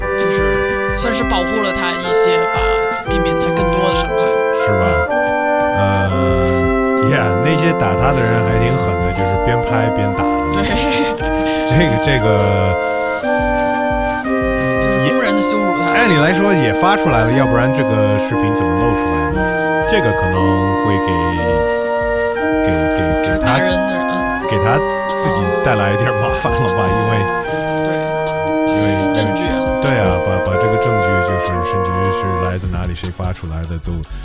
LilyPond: <<
  \new Staff \with { instrumentName = "trumpet" } { \time 4/4 \tempo 4 = 59 d''4 e''4 f''4 g''4~ | g''8 f''8 g''4 e''4 f''4~ | f''2. g''4 | f''4 g''4 dis''4 f''4 |
g''4 gis''2 g''8 gis''8 | ais''2 g''4 gis''4 | ais''4 gis''2 g''4~ | g''2 f''8. dis''16 cis''4 | }
  \new Staff \with { instrumentName = "horn" } { \time 4/4 b'4 c''2 b'4 | c''4 d''4 g'4 a'4~ | a'4 ais'2. | c''4 d''4 c''4. ais'8~ |
ais'4 c''4 ais'2~ | ais'4 d''4 dis''2 | cis''4 c''4 ais'2~ | ais'4 c''2 ais'4 | }
  \new Staff \with { instrumentName = "trombone" } { \time 4/4 g'2 a'4 g'8 f'8 | e'4 d'4 c'2~ | c'4 d'8 dis'8 f'8 d'8 dis'4~ | dis'4 d'4 g'4 f'4 |
dis'2 f'4 dis'4 | f'4 ais'2 dis'8 f'8 | g'2 f'4 dis'4~ | dis'2 f'2 | }
  \new Staff \with { instrumentName = "tuba" } { \time 4/4 g4 c'4 a4 e4 | a4 b4 c'4 f4~ | f4 ais8 c'8 d'8 ais8 dis'4 | a4 b4 c'4 d'4 |
dis'4 c'4 d'4 dis'4 | d'4 ais4 dis'4 c'4 | g4 gis4 ais4 dis4 | dis'8 d'8 c'8 ais8 a4 ais4 | }
>>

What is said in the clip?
就是算是保护了他一些吧，避免他更多的伤害。是吧？呃，Yeah，那些打他的人还挺狠的，就是边拍边打的。对，这个这个，就是公然的羞辱他。按理来说也发出来了，要不然这个视频怎么露出来的？嗯，这个可能会给给给给他打人的人，嗯，给他自己带来一点麻烦了吧？因为哦对，因为证据啊，对啊，把把这个证据就是甚至于是来自哪里谁发出来的都